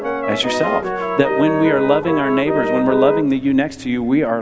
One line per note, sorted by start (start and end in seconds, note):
0.00 0.42 A#3
0.00 0.41 C#4
0.00 0.42 C#5
0.00 0.22 F#5
0.22 0.42 E5
0.42 0.80 B3
0.42 0.62 D#4
0.42 0.62 F#4
0.42 0.83 D#5
0.62 0.83 F4
0.62 0.81 G#4
0.80 1.21 F#3
0.80 1.00 F#4
0.80 1.83 A#4
0.80 1.23 C#5
1.00 1.20 E4
1.21 1.61 G3
1.21 2.02 D#4
1.21 1.44 D#5
1.44 1.64 C#5
1.61 2.01 G#3
1.61 2.04 B4
1.83 2.03 G#4
2.04 2.22 A#3
2.04 2.44 E4
2.04 2.23 G4
2.04 2.45 C#5
2.22 2.42 G#3
2.22 2.43 G#4
2.44 2.85 G3
2.44 3.26 D#4
2.44 2.86 A#4
2.44 2.86 D#5
2.86 3.27 G#3
2.86 3.27 G#4
2.86 3.27 B4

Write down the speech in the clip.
as yourself. That when we are loving our neighbors, when we're loving the you next to you, we are